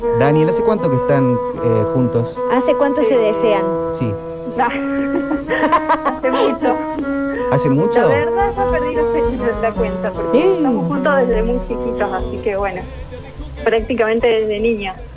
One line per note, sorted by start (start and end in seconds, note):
0.00 0.76 A#3
0.76 1.54 B3
1.54 2.32 E3
2.33 3.11 B3
3.12 4.65 E3
4.65 5.43 C#4
5.45 6.22 D#4
6.22 6.59 E4
6.59 6.98 D#4
7.00 7.36 C#4
7.36 7.75 B3
7.76 8.54 A#3
8.54 8.92 B3
8.92 9.31 A#3
9.37 9.74 G#3
9.74 10.13 F#3
10.13 10.91 E3
10.91 11.66 F#3
11.66 12.44 B2